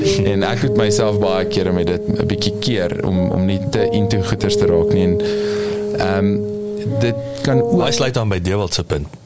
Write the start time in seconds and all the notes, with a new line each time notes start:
0.00 G3
0.63 G#3
3.12 C#4
3.76 A#3
4.38 G#3
6.88 C#4
7.49 A#3